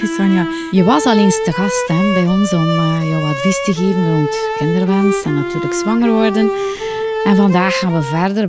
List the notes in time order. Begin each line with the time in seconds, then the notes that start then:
0.00 E4
0.75 A4
1.50 B4
1.88 C#5
2.26 D5
2.99 C#5
3.75 A4
4.86 G4
5.25 F4
6.01 G4
6.78 A4
7.48 C5
7.89 A#4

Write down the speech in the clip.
je Sonja. Je was al eens te gast hè, bij ons om uh, jouw advies te geven rond kinderwens en natuurlijk zwanger worden. En vandaag gaan we verder